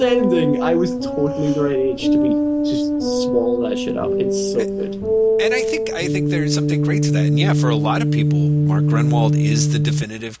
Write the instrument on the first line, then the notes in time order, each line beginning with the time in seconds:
tuba
0.00 B3
1.00 C#4
2.01 D4
3.00 B3
4.00 G3
5.00 A3
6.00 D3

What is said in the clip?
ending. I was totally the right age to be to swallow that shit up. It's so good. And I think I think there's something great to that. And yeah, for a lot of people, Mark Gruenwald is the definitive